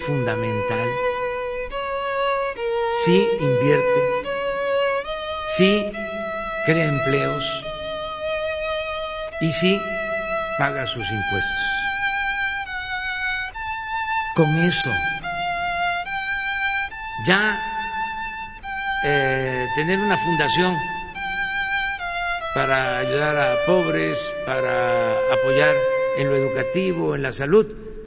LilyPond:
\new Staff \with { instrumentName = "violin" } { \time 4/4 \tempo 4 = 71 b'2 cis''4 ais'4 | b'4 cis''4 dis''4 e''4~ | e''4 dis''2 e''4~ | e''4 g''2 fis''4 |
a''4 g''4 f''4 g''4 | a''2 g''4 a''4~ | a''4 g''4 f''8 e''8 d''4~ | d''4 c''2. | }